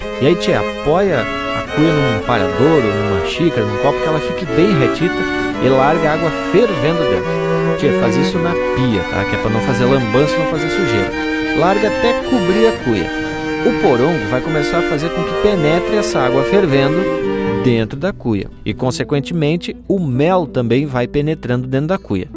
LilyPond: <<
  \new Staff \with { instrumentName = "violin" } { \time 4/4 \tempo 4 = 108 dis''2 e''4 fis''4 | e''2 dis''2 | e''4 fis''4 e''2 | d''4 cis''2 b'4 |
fis''4 g''2 f''4 | g''4 a''4 ais''4 g''4~ | g''2 f''4 dis''4 | f''8 dis''8 d''4 c''4 ais'4 | }
  \new Staff \with { instrumentName = "violin" } { \time 4/4 c''2 cis''4 dis''4 | cis''2 b'2 | a'8 g'8 fis'4 b'4 cis''4~ | cis''8 b'4. ais'4 fis'4 |
b'2 c''4 ais'4~ | ais'4 c''4 d''4 ais'4~ | ais'2. c''4~ | c''4 ais'4 g'2 | }
  \new Staff \with { instrumentName = "viola" } { \time 4/4 gis'2. a'4 | gis'4 g'4 fis'2 | e'4 d'2 cis'4 | d'8 fis'8 g'4 fis'8 e'8 d'4~ |
d'2 dis'4 f'4 | dis'2 f'4 dis'4~ | dis'2 f'4 g'4 | f'2 dis'4 d'4 | }
  \new Staff \with { instrumentName = "cello" } { \time 4/4 gis2 cis'4 c'4 | cis'8 b8 ais4 b2 | cis'4 d'4 gis4 ais4 | b4 e4 fis4 b4~ |
b4 g4 c'4 d'4 | dis'4 c'4 ais4 dis'4 | dis4 dis'4 d'4 c'8 ais8 | a4 ais4 c'4 g4 | }
>>